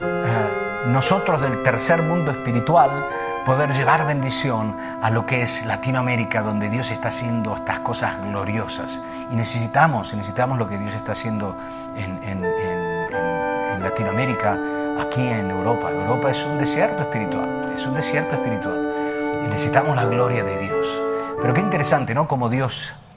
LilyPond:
<<
  \new Staff \with { instrumentName = "trumpet" } { \time 4/4 \tempo 4 = 87 f''2 e''2 | f''8 g''8 gis''4 g''2~ | g''1~ | g''1~ |
g''2 a''4 g''4 | e''4 fis''2.~ | fis''2 g''4 fis''4~ | fis''4 e''2 d''4 | }
  \new Staff \with { instrumentName = "horn" } { \time 4/4 c''1 | gis'8 ais'8 c''2.~ | c''1~ | c''1~ |
c''2. b'4 | a'1~ | a'2 b'4 a'4~ | a'4 b'4 a'2 | }
  \new Staff \with { instrumentName = "trombone" } { \time 4/4 gis'2 g'2 | f'2 e'2~ | e'1~ | e'1~ |
e'2. d'4 | e'4 d'2.~ | d'1~ | d'2 cis'4 fis'4 | }
  \new Staff \with { instrumentName = "tuba" } { \time 4/4 f8 g8 gis8 ais8 c'2 | cis'4 c'8 ais8 c'2~ | c'1~ | c'1~ |
c'2 a4 b4 | cis'4 d'2 d4 | d'4 c'4 b8 c'8 d'4 | d4 g4 a4 d4 | }
>>